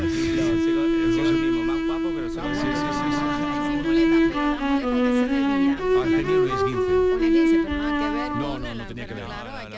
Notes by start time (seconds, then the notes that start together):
0.00 E4
2.42 D4
3.84 E4
4.33 D4
4.58 C#4
4.81 B3
5.26 C#4
5.79 F#4
6.03 E4
6.24 F#4
6.49 G4
6.73 F#4
7.19 E4
7.66 D4